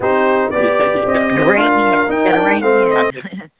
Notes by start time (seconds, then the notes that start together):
0.00 C4 D#4 G4 C5
0.50 B3 G4 D5
1.05 C4 D#5
1.32 C5
1.54 D4 F4 A#4 F5
2.08 D#4 G5
2.35 D4
2.60 A3 C4 C5 F5
2.90 D#5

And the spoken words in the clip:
yeah, yeah. Rein in. Got to rein in. I just-